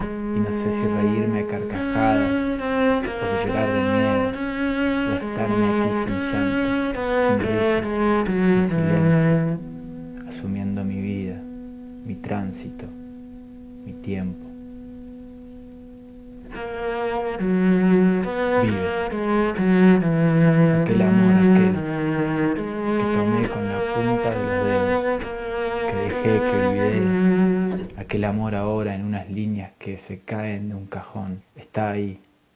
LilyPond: \new Staff \with { instrumentName = "cello" } { \time 4/4 \tempo 4 = 69 gis2 cis'4 c'8 ais8 | c'4 cis'4 gis4 cis'4 | b8 a8 gis8 fis8 e4 b4~ | b1~ |
b2. ais4 | fis4 b8 ais8 gis8 fis8 e4 | fis4 dis4 gis4 ais4 | b4 ais4 b4 fis4 | }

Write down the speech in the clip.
y no sé si reírme a carcajadas o si llorar de miedo o estarme aquí sin llanto, sin risas, en silencio, asumiendo mi vida, mi tránsito, mi tiempo. vive. Aquel amor, aquel que tomé con la punta de los dedos, que dejé, que olvidé, aquel amor ahora en unas líneas que se caen de un cajón, está ahí,